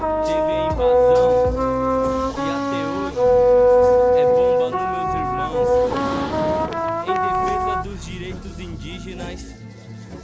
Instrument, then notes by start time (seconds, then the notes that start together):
trombone
0.00 D#4
0.76 B3
1.54 C4
2.35 C#4
3.13 B3
4.72 F#4
5.50 B3
5.92 C#4
6.30 D#4
6.70 E4
7.07 F#4